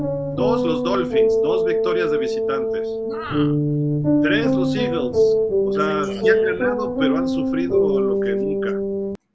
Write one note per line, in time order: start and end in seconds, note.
0.00 0.37 C#4
0.37 1.10 B3
1.10 3.30 A3
3.30 4.03 D3
4.03 4.40 D4
4.42 4.76 C4
4.76 5.12 B3
5.13 5.49 A3
5.49 6.20 G3
6.20 6.57 A3
6.59 6.95 B3
6.95 7.68 C4
7.69 9.15 G3